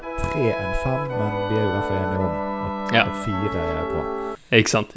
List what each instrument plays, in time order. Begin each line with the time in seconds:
0.00 bassoon E4, trombone E4, saxophone B4, oboe G#5
1.09 bassoon B3, trombone D4, oboe F#5
1.66 bassoon A3
2.19 bassoon G3, oboe E5
3.26 bassoon A3, trombone C#4, saxophone A4
3.81 saxophone G4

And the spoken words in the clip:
tre enn fem, men vi er jo i hvert fall enige om at, ja. at fire er bra. Ikke sant.